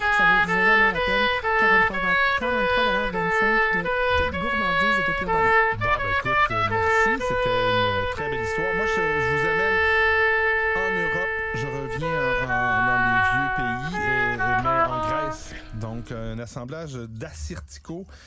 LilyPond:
\new Staff \with { instrumentName = "oboe" } { \time 4/4 \tempo 4 = 125 gis'4 a'4 b'4 a'4 | cis''4 b'4. a'4. | b'4 cis''2 a'4 | d''8 cis''8 d''8 e''8 a'4 b'4~ |
b'4 a'2.~ | a'1~ | a'4 b'4 fis'2~ | fis'4 gis'4 fis'8 e'8 dis'4 | }